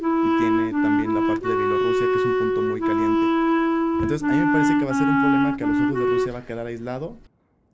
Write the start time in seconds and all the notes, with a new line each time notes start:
0.00 E4
0.70 D4
1.03 E4
1.41 F#4
2.78 E4
4.18 D4
4.86 C#4
5.59 D4
5.92 F#4